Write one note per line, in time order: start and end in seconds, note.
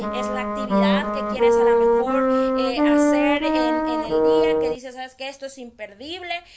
0.00 0.68 G#3
0.68 1.01 G3
1.01 1.35 G#3
1.38 2.04 A#3
2.04 2.72 C4
2.76 3.40 D4
3.40 4.08 D#4
4.08 4.75 D#3